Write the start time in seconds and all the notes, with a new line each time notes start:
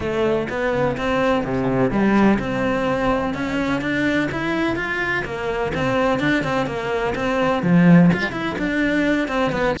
0.00 A3
0.49 B3
0.97 C4
1.44 C3
1.90 G3
2.39 C4
3.34 C#4
3.81 D4
4.31 E4
4.76 F4
5.24 A#3
5.74 C4
6.19 D4
6.43 C4
6.66 A#3
7.15 C4
7.63 F3
8.13 F4
8.32 E4
8.58 D4
9.27 C4
9.51 B3